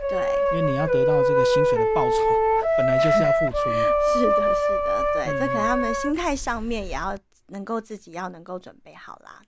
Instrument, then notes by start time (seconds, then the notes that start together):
flute
0.00 C#5
0.87 B4
1.75 A4
2.61 E5
3.52 D5
5.25 C#5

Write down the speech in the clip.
对，因为你要得到这个薪水的报酬，本来就是要付出嘛。是的，是的，对，嗯这可能他们心态上面也要能够自己要能够准备好啦。